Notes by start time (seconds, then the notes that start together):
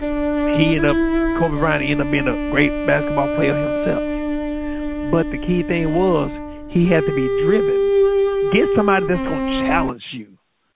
0.00 D4
0.77 E4
1.53 D4
6.84 G4
9.11 C4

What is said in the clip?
He ended up Kobe Bryant ended up being a great basketball player himself. But the key thing was he had to be driven. Get somebody that's going to challenge you.